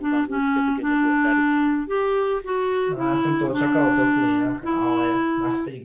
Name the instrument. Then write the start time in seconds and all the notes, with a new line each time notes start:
clarinet
0.00 D4
0.28 C#4
0.80 D4
1.87 G4
2.43 F#4
2.96 E4
3.51 D4
4.62 E4